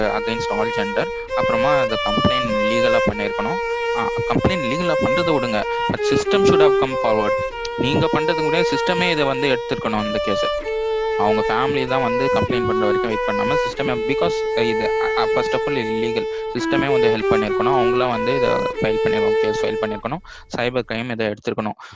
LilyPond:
\new Staff \with { instrumentName = "violin" } { \time 4/4 \tempo 4 = 96 ais'2 c''4 d''4 | c''4 ais'2 c''4~ | c''4 ais'8 gis'8 g'4 c''4 | ais'1 |
d''4 a'2 b'4 | fis'4 b'4 a'2~ | a'2~ a'8 e'8 a'8 g'8 | fis'4 b'4 a'2 | }